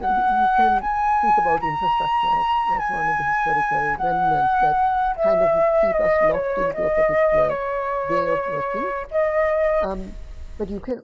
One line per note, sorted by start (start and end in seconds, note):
0.00 0.79 F#5
0.80 1.59 G#5
1.60 2.78 A#5
2.78 3.97 G#5
3.97 5.15 F#5
5.15 5.93 E5
5.93 6.32 D#5
6.33 6.72 C#5
6.73 7.49 D#5
7.49 9.06 C#5
9.10 9.89 D#5